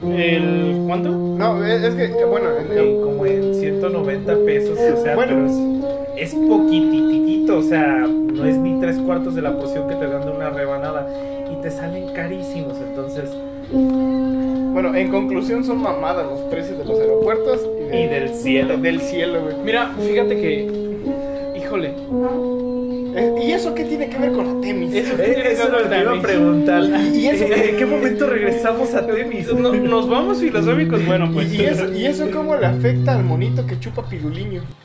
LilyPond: \new Staff \with { instrumentName = "tuba" } { \time 4/4 \tempo 4 = 57 f2 ais8 gis8 g4 | gis8 ais8 c'8 cis'8 dis'2 | c'4 cis'2.~ | cis'4 c'2 cis'4 |
a4 ais8 c'8 cis'4 gis4 | cis'4 b4 ais4 b4 | cis'4 d'4 gis4 ais4 | b4 e4 fis4 b,4 | }